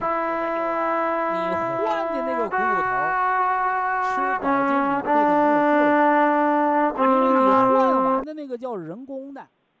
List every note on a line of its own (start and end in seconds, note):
0.00 2.51 E4
2.51 4.40 F#4
4.41 5.04 C#4
5.05 6.94 D4
6.96 8.23 C4